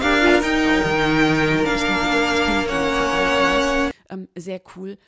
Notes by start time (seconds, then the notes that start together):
0.00 D4 G4 A#4 F5
0.21 F4
0.42 D#4 G5
0.84 D#3
1.63 A#3 D4 F5
2.67 C#4 C#5 F#5